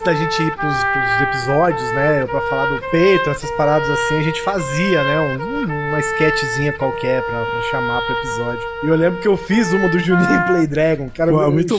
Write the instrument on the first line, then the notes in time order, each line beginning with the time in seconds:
oboe
0.00 A4
0.56 G4
1.69 A4
2.27 A#4
2.81 C5
3.41 A#4
4.57 C5
5.38 A#4
5.68 A4
6.79 A#4
9.50 A4
10.09 F4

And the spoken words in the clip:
da gente ir pros, pros episódios, né, pra falar do Patreon, essas paradas assim, a gente fazia, né, uns- uma sketchzinha qualquer pra, pra chamar pro episódio. E eu lembro que eu fiz uma do Juninho Play Dragon, cara, Pô, eu muito